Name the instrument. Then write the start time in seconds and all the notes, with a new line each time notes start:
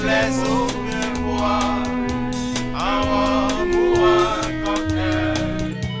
viola
0.00 C4
0.72 B3
2.84 C4
3.57 F4
4.29 D#4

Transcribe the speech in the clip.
les eaux bien boire, un rhum ou un cocktail.